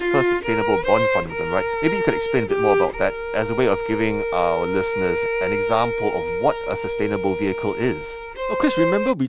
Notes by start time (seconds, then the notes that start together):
0.00 F4
0.42 A#4
0.83 C5
1.29 A#4
2.48 G4
2.93 A#4
8.36 C5